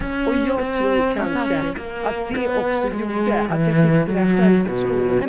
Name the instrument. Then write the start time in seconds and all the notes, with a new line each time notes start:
cello
0.00 C#4
0.59 C4
1.17 C#4
1.76 A#3
2.36 B3
2.91 G#3
3.49 E3
4.06 F#3
4.68 B2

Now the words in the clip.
Och jag tror kanske att det också gjorde att jag fick det där självförtroendet, Nej,